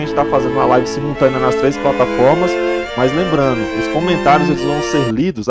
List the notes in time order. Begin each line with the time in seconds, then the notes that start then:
0.00 A2 C#4 E4 A4
1.13 A3 A4 E5
1.69 G#3 D4 B4 F5
2.01 E4
2.26 A3 F4 C5
2.83 A#3 A#4 D5
3.14 C4
3.40 A#3 E4 C5 G5
3.70 A3
3.99 G3 F4 A5
4.28 F3
4.56 A#3 D5 A#5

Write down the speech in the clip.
a gente está fazendo uma live simultânea nas três plataformas. Mas lembrando, os comentários eles vão ser lidos